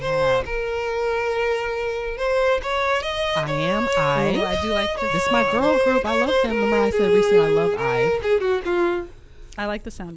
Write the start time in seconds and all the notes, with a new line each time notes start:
0.00 C5
0.45 A#4
2.17 C5
2.62 C#5
3.02 D#5
3.47 C#5
4.34 D#5
4.97 C#5
5.61 C5
6.06 C#5
6.26 C5
6.49 A#4
6.91 G#4
7.77 A#4
8.22 G#4
8.40 F#4
8.65 F4